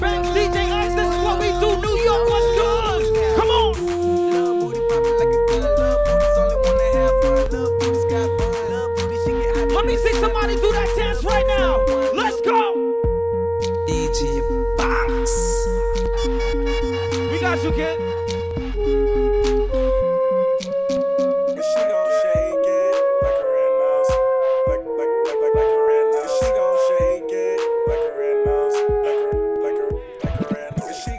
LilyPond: \new Staff \with { instrumentName = "horn" } { \time 4/4 \tempo 4 = 64 f'2 ais'4 a'4 | f'4 ais'4 d''4 c''4 | ais'1 | c''4 ais'2.~ |
ais'1 | gis'4 c''4 cis''4 dis''4 | cis''4 c''4. ais'8 a'4 | c''4 ais'4 gis'2 | }